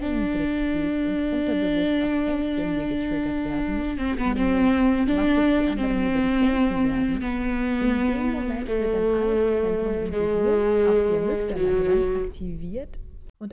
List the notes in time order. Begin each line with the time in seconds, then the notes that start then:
0.00 D4
3.97 C4
4.17 B3
4.36 C4
5.06 D4
5.77 C4
7.21 B3
8.67 A3
10.11 G#3
11.55 F#3